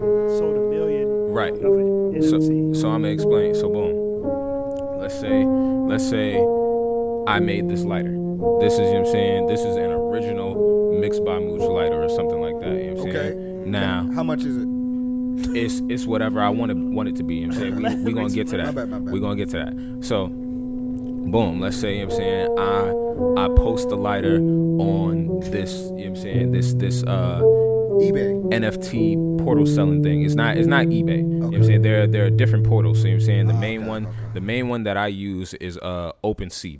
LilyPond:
\new Staff \with { instrumentName = "tuba" } { \time 4/4 \tempo 4 = 57 gis4. g8 dis4 gis4 | cis'4 c'4 ais4 f4 | ais2 gis4 ais4 | fis4 b2.~ |
b1~ | b4 ais4 b4 e4 | fis4 b,4 a8 g8 fis8 e8 | d4 e4 a,2 | }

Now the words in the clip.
sold a million right. of it So, NFT. so I'm gonna explain. So boom. Let's say let's say I made this lighter. This is you know I'm saying, this is an original mixed by Mooch lighter or something like that. You know what I'm saying? Okay. Now How much is it? it's it's whatever I want to want it to be. You know what I'm saying? We we gonna get to that. My bad, my bad. We're gonna get to that. So, boom. Let's say you know what I'm saying I I post the lighter on this. You know what I'm saying this this uh eBay. NFT portal selling thing. It's not it's not eBay. You know what I'm saying there there are different portals. So you know what I'm saying the Ah, main okay, one okay. the main one that I use is uh OpenSea.